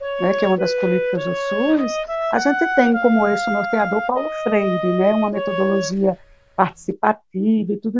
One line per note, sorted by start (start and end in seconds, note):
0.00 0.58 C#5
0.58 1.16 B4
1.16 1.76 C#5
1.76 2.06 D#5
2.06 2.34 E5
2.34 2.92 F#5
2.92 4.11 F5
4.13 5.32 D#5
5.32 5.92 C#5